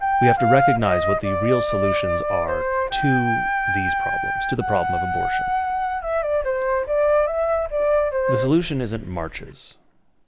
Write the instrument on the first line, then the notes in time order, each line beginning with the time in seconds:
flute
0.00 G5
0.37 F5
0.79 D#5
1.22 D5
2.47 C5
2.90 G5
4.58 F#5
6.02 E5
6.23 D5
6.44 C5
6.87 D5
7.27 E5
7.70 D5
8.11 C5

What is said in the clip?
We have to recognize what the real solutions are to these problems, to the problem of abortion. The solution isn't marches.